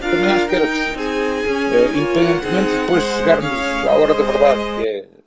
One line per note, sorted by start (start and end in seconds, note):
0.00 0.48 D4
0.00 0.49 F4
0.00 0.96 A#4
0.00 0.48 F5
0.48 0.94 D#4
0.48 1.45 D#4
0.48 0.97 G5
0.94 1.43 C4
0.94 1.93 G#4
0.94 2.18 G#5
1.46 1.94 C#4
1.46 1.72 C#4
1.72 1.96 D#4
1.93 2.42 A#3
1.93 2.42 F4
1.93 2.41 C#5
2.21 3.41 F#5
2.41 2.91 C4
2.41 2.90 D#4
2.41 2.89 G#4
2.91 3.39 G#3
2.91 4.84 G#4
2.91 3.40 C5
3.39 3.88 C#4
3.39 3.85 C#5
3.39 3.88 F5
3.85 4.84 G#3
3.85 4.82 C5
3.85 4.84 D#5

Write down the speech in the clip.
Eu também acho que era preciso. Uh, independentemente de depois chegarmos à hora da verdade, que é